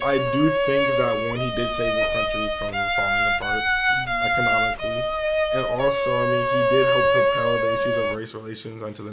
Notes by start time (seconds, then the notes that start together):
0.00 C#5
1.35 D#5
2.72 F5
3.41 F#5
4.06 F5
4.78 D#5
5.79 C#5